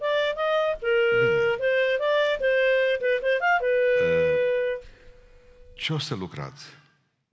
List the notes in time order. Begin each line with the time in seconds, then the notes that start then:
0.00 D5
0.35 D#5
0.81 A#4
1.59 C5
1.99 D5
2.40 C5
3.00 B4
3.22 C5
3.40 F5
3.60 B4